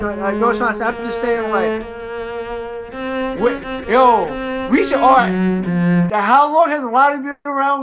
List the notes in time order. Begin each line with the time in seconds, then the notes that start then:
0.00 G#3
0.91 A#3
1.36 A3
1.80 A#3
2.92 C4
3.39 C#4
3.63 C4
3.83 A#3
4.28 C4
4.74 C#4
5.18 F#3
5.65 F3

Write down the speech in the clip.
Like, like, no, what I'm trying to say. I'm just saying, like, we, yo, we should all. That how long has the lottery been around?